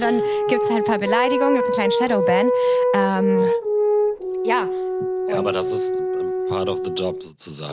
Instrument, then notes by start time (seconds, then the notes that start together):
horn
0.00 G#4
1.03 B4
1.81 A#4
2.08 B4
3.14 A#4
3.62 G#4
4.20 F#4